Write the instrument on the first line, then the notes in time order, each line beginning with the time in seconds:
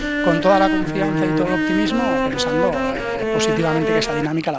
cello
0.00 D4
0.42 D#4
0.85 D#3
1.47 D#4
1.89 C4
2.33 B3
2.73 C4
2.98 A#3
3.19 A3
3.60 A#3
3.81 A3
4.02 A#3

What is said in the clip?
con toda la confianza y todo el optimismo, pensando eh, positivamente que esa dinámica la